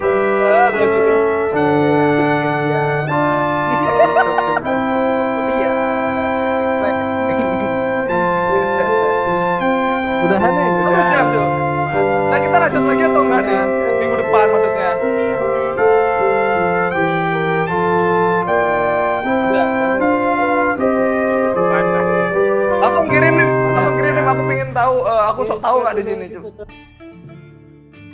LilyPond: <<
  \new Staff \with { instrumentName = "trumpet" } { \time 4/4 \tempo 4 = 78 e''2 fis''2 | a''4 ais''4 g''2~ | g''2~ g''8 a''4.~ | a''8 g''4 a''4 f''4.~ |
f''8 e''2.~ e''8~ | e''8 f''4. g''4 a''4 | g''2 f''4 dis''4 | d''2 c''2 | }
  \new Staff \with { instrumentName = "horn" } { \time 4/4 b'4 a'2. | d''2 c''2~ | c''1~ | c''2.~ c''8 b'8~ |
b'8 g'4 c''2~ c''8~ | c''2~ c''8 ais'8 a'4 | d''4 c''4. b'8 c''4~ | c''4 b'4 g'2 | }
  \new Staff \with { instrumentName = "trombone" } { \time 4/4 g'4 cis'4 d'2 | f'2 e'2~ | e'2~ e'8 f'4.~ | f'4 e'8 f'2 d'8~ |
d'8 c'4 g'4 a'4 ais'8 | g'8 a'4. g'4 f'4~ | f'4 e'4 f'4 g'4 | gis'4 g'8 f'8 dis'2 | }
  \new Staff \with { instrumentName = "tuba" } { \time 4/4 g4 a4 d2 | d'4 ais4 c'2~ | c'2~ c'8 f8 g8 a8 | f8 c'4 f4 d4 g8~ |
g8 c'4. ais8 a4 c'8 | ais8 a8 g8 f8 e4 f4 | ais4 c'4 d'4 c'4 | f4 g4 c2 | }
>>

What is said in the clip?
Eh, akhirnya ditutup dengan kupu-kupu liar dari slang. udahan nih Satu jam, Cuk. Pas satu Nah kita lanjut lagi atau enggak nih? Ya. Udah. Minggu depan maksudnya. Eh, Udah. udah udah jam jam tiga aja Minggu depan lah. Langsung kirim nih, Mana? langsung kirim nih. Ya. Aku pengen tahu, eh, aku sok tahu nggak di sini, Iya, Cuk.